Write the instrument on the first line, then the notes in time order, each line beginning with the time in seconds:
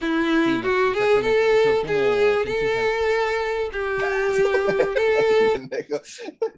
violin
0.01 E4
0.63 F#4
0.94 G#4
1.22 A4
1.87 G#4
2.46 A4
3.72 G4
4.95 A4